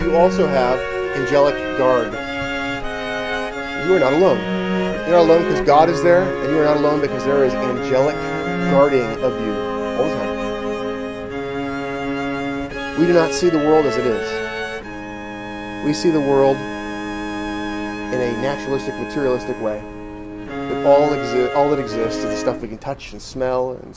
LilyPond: <<
  \new Staff \with { instrumentName = "violin" } { \time 4/4 \tempo 4 = 85 cis''2 dis''4 f''4 | fis''4 f''4 dis''2 | cis''2 dis''4 f''4~ | f''4 dis''2. |
f''2 gis''4 e''4 | fis''4 gis''2.~ | gis''1~ | gis''4 f''2 dis''4 | }
  \new Staff \with { instrumentName = "clarinet" } { \time 4/4 ais'2 c''4 cis''4 | dis''4 cis''2 c''4 | gis'1~ | gis'1~ |
gis'2 cis''2~ | cis''4 c''2.~ | c''1~ | c''4 gis'2. | }
  \new Staff \with { instrumentName = "cello" } { \time 4/4 fis'2. gis'4~ | gis'2 ais'4 gis'8 fis'8 | f'2 c'4 cis'4~ | cis'4 c'2. |
cis'2 gis'4 a'4~ | a'4 dis'2.~ | dis'1~ | dis'4 cis'2 dis'4 | }
  \new Staff \with { instrumentName = "cello" } { \time 4/4 fis4 fis'8 f'8 dis'4 cis'4 | c'4 cis'4 fis4 gis4 | cis4 cis'4 gis4 cis8 dis8 | f8 cis8 gis2. |
cis2 cis'4 a4~ | a4 gis2.~ | gis1~ | gis4 cis4 cis'4 c'4 | }
>>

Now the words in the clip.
You also have angelic guard. You are not alone. You're not alone because God is there, and you are not alone because there is angelic guarding of you all the time. We do not see the world as it is. We see the world in a naturalistic, materialistic way. That all, exi- all that exists is the stuff we can touch and smell and